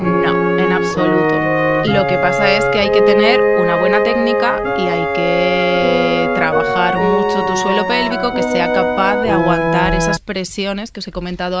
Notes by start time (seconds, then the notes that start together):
0.00 F3 C#4 G#4 C#5
0.91 D#3 A#4 D#5
0.97 F#4
1.42 C5
1.86 C#3 G#4 C#5 F5
2.79 G#3 C5 D#5
4.63 C#4 C#5 F5
5.81 B3
6.49 A#3 F#4 F#5
6.95 G#3 A#5
7.43 F#3
7.87 E4
8.10 F#5
8.32 B3 D#4 B4
9.27 E3 E4 G#5